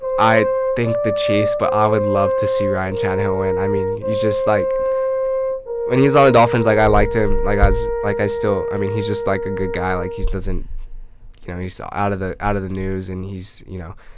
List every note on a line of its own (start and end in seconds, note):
0.00 0.80 C5
0.81 1.61 D5
1.62 2.82 C5
2.82 4.01 A#4
4.01 5.61 C5
5.65 10.45 A#4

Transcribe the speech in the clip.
I think the Chiefs, but I would love to see Ryan Tannehill win. I mean, he's just like when he was on the Dolphins, like I liked him. Like I was, like I still, I mean, he's just like a good guy. Like he doesn't, you know, he's out of the out of the news, and he's, you know,